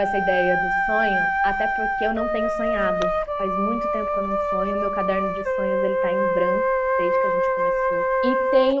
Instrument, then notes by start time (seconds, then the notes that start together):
flute
0.00 G5
2.15 D#5
3.26 D5
5.44 C5